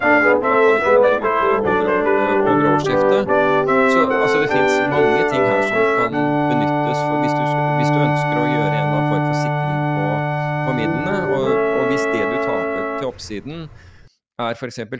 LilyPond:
<<
  \new Staff \with { instrumentName = "trumpet" } { \time 4/4 \tempo 4 = 147 f''4 e''4. d''8 c''4 | d''8 c''8 b'4 a'4 g'4 | d''4 e''4 fis''4 g''4 | fis''4 e''2 fis''4~ |
fis''1~ | fis''1~ | fis''1 | e''1 | }
  \new Staff \with { instrumentName = "horn" } { \time 4/4 a'8 gis'8 a'4 b'4 a'4~ | a'4. g'4 fis'8 d'4 | g'2 a'4 g'4 | fis'4 b'4 a'2~ |
a'1~ | a'1~ | a'1~ | a'1 | }
  \new Staff \with { instrumentName = "trombone" } { \time 4/4 d'8 b8 c'4 b4 e'4 | d'2. b4 | d'4 c'2 d'4~ | d'2 cis'4 d'4~ |
d'1~ | d'1~ | d'1 | cis'1 | }
  \new Staff \with { instrumentName = "tuba" } { \time 4/4 d'4 a4 gis4 a8 g8 | fis4 g4 d4 g4 | b4 c'4 a4 b4 | a4 g4 a4 d4~ |
d1~ | d1~ | d2~ d8 e8 fis8 g8 | a1 | }
>>